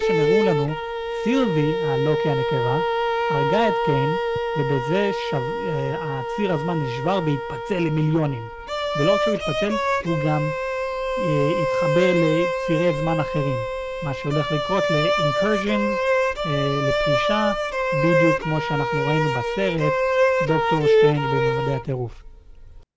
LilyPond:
\new Staff \with { instrumentName = "violin" } { \time 4/4 \tempo 4 = 88 a'4 ais'2.~ | ais'1~ | ais'1~ | ais'8. d''4 dis''8 cis''8 c''4~ c''16~ |
c''1~ | c''4 d''2 c''4 | d''2 c''4 ais'4~ | ais'4 c''4 ais'8 a'8 ais'4 | }